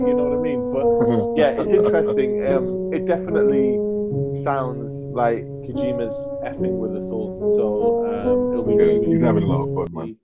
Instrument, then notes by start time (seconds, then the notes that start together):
tuba
0.00 B3
0.80 A#3
1.64 G#3
2.47 F#3
3.29 G#3
4.11 C#3
5.74 C#4
6.58 F#3
7.40 G#3
7.80 A#3
8.23 B3
8.66 G#3
9.03 E3
9.46 C#3